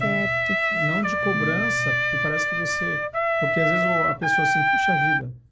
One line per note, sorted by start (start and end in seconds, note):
0.00 1.02 E5
1.02 3.11 D5
3.13 4.17 E5
4.21 5.21 G5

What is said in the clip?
certo. Não de cobrança, porque parece que você. Porque às vezes a pessoa assim, puxa vida,